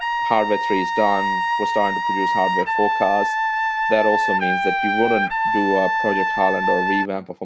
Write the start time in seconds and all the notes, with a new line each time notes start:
0.00 A#5
2.66 A5
4.40 G5
5.29 A5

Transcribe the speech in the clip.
Hardware three is done. We're starting to produce hardware four cars that also means that you wouldn't do a Project Highland or a revamp of a